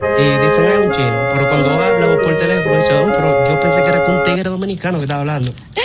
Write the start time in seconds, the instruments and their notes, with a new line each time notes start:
0.00 tuba G#3, trombone G#4, horn C5, trumpet D#5
0.86 tuba C#4, horn C#5, trumpet F5
1.55 tuba C4
1.75 tuba A#3, trombone A#4
1.97 tuba G#3
2.18 tuba F#3, trumpet D#5
2.64 tuba G#3, trombone G#4, horn C5
3.06 tuba C#4, horn C#5, trumpet F5